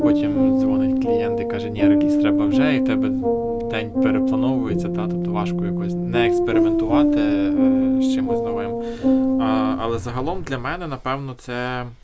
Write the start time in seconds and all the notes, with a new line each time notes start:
0.00 D4
0.34 C4
1.04 A#3
1.78 D4
2.51 C4
3.22 A#3
3.94 C4
4.69 F3
6.13 F4
6.52 E4
6.88 D4
7.55 C4
8.26 A#3
9.02 C4